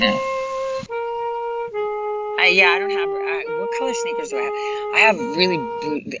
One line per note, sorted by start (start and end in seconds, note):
0.00 0.84 C5
0.88 1.70 A#4
1.70 2.56 G#4
2.57 3.42 G4
3.42 4.27 A#4
4.28 5.14 G#4
5.15 5.98 A#4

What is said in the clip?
no. I, yeah, I don't have. What color sneakers do I have? I have really. boot-